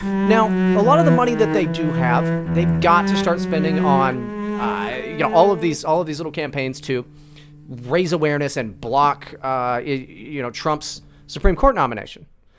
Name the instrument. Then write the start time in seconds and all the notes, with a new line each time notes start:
cello
0.01 G3
0.42 F#3
0.83 E3
1.21 D#3
1.64 E3
2.45 E2
2.86 G3
3.27 F#3
4.10 G#3
4.92 A3
5.74 D3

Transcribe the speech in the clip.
Now, a lot of the money that they do have, they've got to start spending on, uh, you know, all of these, all of these little campaigns to raise awareness and block, uh, you know, Trump's Supreme Court nomination.